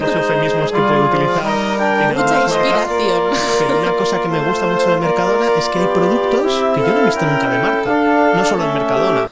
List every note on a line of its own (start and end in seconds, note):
0.00 0.71 G#3
0.00 0.72 D#4
0.00 1.43 G#4
0.00 0.71 C5
0.71 1.07 G3
0.71 1.44 F4
0.71 1.43 D5
1.08 1.41 F3
1.41 2.12 G3
1.41 1.79 D#4
1.41 2.14 A#4
1.41 1.78 D#5
1.78 2.14 D4
1.78 2.13 G5
2.13 2.84 A3
2.13 2.51 C4
2.13 2.86 C5
2.13 2.50 F5
2.50 6.43 F4
2.50 2.85 D#5
2.85 4.28 A#3
2.85 4.30 A#4
2.85 4.28 D5
4.28 5.00 A3
4.28 5.01 C5
4.28 4.99 C5
4.99 5.72 A#3
4.99 5.71 A#4
4.99 6.44 D5
5.72 6.43 B3
5.72 6.77 G4
6.43 7.13 C4
6.43 7.86 E4
6.43 6.80 E5
6.77 7.12 A4
6.77 7.15 F5
7.12 7.84 C#4
7.12 7.48 A#4
7.12 7.85 G5
7.50 8.93 A4
7.85 8.55 D4
7.85 8.54 D4
7.85 8.56 F5
8.54 9.26 A3
8.54 9.25 C#4
8.54 9.27 E5
8.93 9.27 G4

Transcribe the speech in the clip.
los eufemismos que puedo utilizar en Mucha algunas marcas. inspiración. Pero una cosa que me gusta mucho de Mercadona es que hay productos que yo no he visto nunca de marca. No solo en Mercadona,